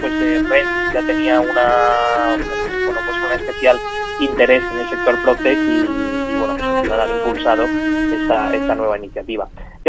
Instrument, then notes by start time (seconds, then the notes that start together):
cello
0.00 D#4
0.44 F4
0.93 D#4
1.43 F4
1.69 G#4
1.92 A#4
2.15 D#4
2.42 G#4
2.67 F#4
2.91 F4
3.38 G#4
4.39 F4
5.37 D#4
5.86 C#4
6.59 C4
6.87 A#3
7.35 D#4
8.34 C#4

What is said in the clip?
pues Rent ya tenía una, bueno, pues una especial interés en el sector ProTech y, y, bueno, pues al final han impulsado esta, esta nueva iniciativa. Y